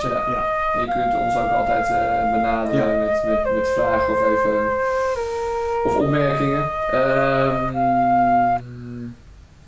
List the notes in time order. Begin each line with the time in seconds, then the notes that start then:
0.00 D#5
0.86 F5
2.61 D#5
3.44 C5
5.15 A#4
6.00 D#5
7.73 F5